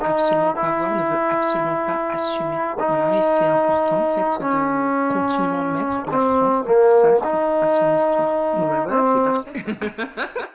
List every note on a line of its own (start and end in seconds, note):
0.00 0.55 D#4
0.55 2.78 E4
2.79 4.40 D#4
4.40 6.06 C#4
6.11 6.65 C4
6.65 7.20 A#3
7.23 8.89 D#4
8.89 9.44 C4